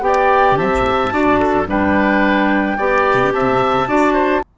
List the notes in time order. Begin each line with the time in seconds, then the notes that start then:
0.00 B3 G4 D5 G5
0.56 C4 E5 A5
1.10 D4 F#4 D5
1.39 A4
1.67 G3 D4 B4 G5
2.77 B3 G4 D5
3.32 C4 E5 A5
3.86 D4 F#4 D5
4.13 C5